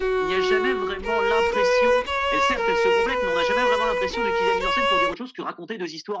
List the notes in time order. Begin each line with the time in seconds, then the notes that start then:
0.00 F#4
1.03 A#4
1.52 B4
2.06 C#5
2.56 A#4
3.08 B4
4.12 A#4
4.60 C#5